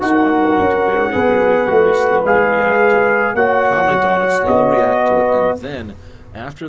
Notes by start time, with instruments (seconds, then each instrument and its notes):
0.00 tuba D#4, trombone F#4, horn A#4, trumpet F#5
0.59 tuba C#4
1.12 tuba B3, trombone G#4, horn B4
1.67 tuba A3, trombone F#4
2.24 tuba G#3, trombone G#4, trumpet F5
3.33 tuba A#3, trombone F#4, horn C#5, trumpet F#5
3.88 tuba F#3
4.47 tuba B3, trumpet D#5
5.03 horn B4